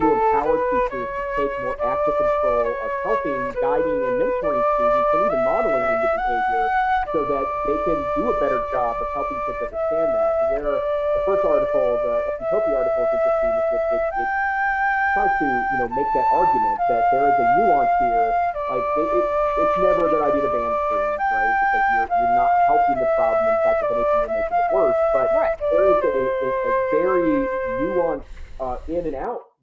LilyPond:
\new Staff \with { instrumentName = "flute" } { \time 4/4 \tempo 4 = 68 a'8 b'8 cis''4 d''4 cis''4 | b'4 d''4 e''4 fis''4 | d''2. e''4 | d''2 e''2 |
g''2 a''4 f''4~ | f''4 d''2. | g''4 f''4 e''4 d''8 e''16 f''16 | e''4 d''8 c''2~ c''8 | }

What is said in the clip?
to empower teachers to take more active control of helping, guiding, and mentoring students, and even modeling Right. the behavior so that they can do a better job of helping kids understand that. And where the first article, the Utopia article, is interesting is that it, it tries to you know make that argument that there is a nuance here. Like it, it, it's never a good idea to ban screens, right? Because you're you're not helping the problem. In fact, if anything, you're making it worse. But Right. there is a, a, a very nuanced uh, in and out